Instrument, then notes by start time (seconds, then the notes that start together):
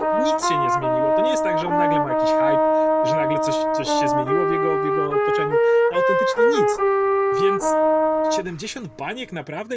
trombone
0.00 D#4
0.41 F4
0.81 D#4
1.68 D4
2.08 D#4
3.85 D4
4.26 G4
5.11 G#4
5.50 A#4
5.93 C5
6.36 A#4
6.54 G#4
6.77 G4
7.61 D#4